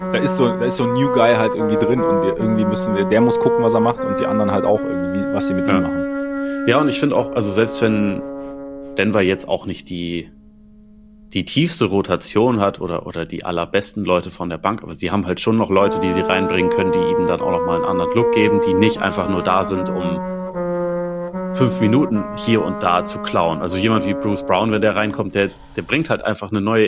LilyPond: \new Staff \with { instrumentName = "bassoon" } { \time 4/4 \tempo 4 = 76 fis4 b4 dis8 e8 fis4 | ais4 c'4 cis'2~ | cis'4 cis2. | gis1~ |
gis1 | a4 ais4 b4 ais4 | gis4 fis4 f4 fis4 | gis2 cis2 | }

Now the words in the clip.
Da ist so, da ist so ein New Guy halt irgendwie drin und wir irgendwie müssen wir, der muss gucken, was er macht und die anderen halt auch irgendwie, wie, was sie mit ja. ihm machen. Ja, und ich finde auch, also selbst wenn Denver jetzt auch nicht die die tiefste Rotation hat oder, oder die allerbesten Leute von der Bank, aber sie haben halt schon noch Leute, die sie reinbringen können, die ihnen dann auch noch mal einen anderen Look geben, die nicht einfach nur da sind, um fünf Minuten hier und da zu klauen. Also jemand wie Bruce Brown, wenn der reinkommt, der, der bringt halt einfach eine neue